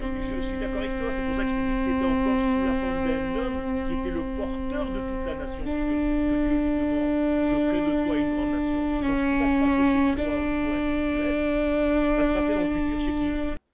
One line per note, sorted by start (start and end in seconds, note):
0.00 5.64 C4
5.64 9.03 D4
9.03 10.16 C#4
10.16 13.56 D4